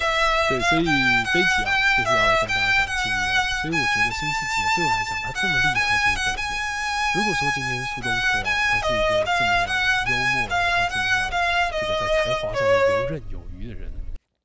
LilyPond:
\new Staff \with { instrumentName = "violin" } { \time 4/4 \tempo 4 = 146 e''4. f''8 g''4 fis''4 | g''4 e''4 g''4 fis''4~ | fis''4 gis''4 a''2~ | a''4 fis''4 gis''4 fis''8 gis''8~ |
gis''2.~ gis''8 fis''8~ | fis''8 gis''4 dis''4 f''4 fis''8~ | fis''8 gis''4 f''4 fis''4 f''8~ | f''8 dis''2 cis''4. | }